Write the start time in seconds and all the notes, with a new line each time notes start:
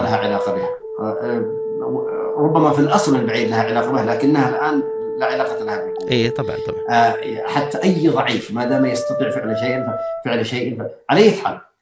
0.00 B4
0.80 A4
8.67 D5
9.44 E5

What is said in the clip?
لها علاقة بها. آه، آه، ربما في الأصل من بعيد لها علاقة بها لكنها الآن لا علاقة لها بالقوة. اي طبعا طبعا. آه، حتى أي ضعيف ما دام يستطيع فعل شيء فعل شيء ف- على أي حال.